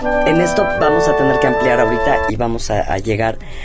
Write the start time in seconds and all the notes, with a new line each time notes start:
0.00 B3 D4 D5 G5
0.37 E4
0.77 A3 F#4 A5
1.55 E4
1.94 C#5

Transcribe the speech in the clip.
en esto vamos a tener que ampliar ahorita y vamos a, a llegar